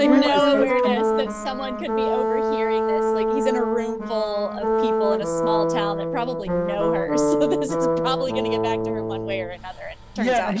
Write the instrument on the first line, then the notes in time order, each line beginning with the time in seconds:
bassoon
0.00 D4
0.35 C#4
0.66 B3
0.94 A3
1.23 G#3
1.86 A3
3.98 G#3
4.60 A3
5.20 E3
6.46 F3
6.77 E3
7.05 D3
7.67 E3
8.26 A2